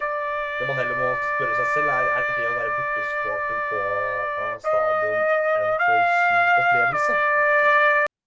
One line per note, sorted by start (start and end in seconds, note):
0.00 4.59 D5
4.64 5.78 D#5
5.78 6.92 F5
6.92 8.07 D5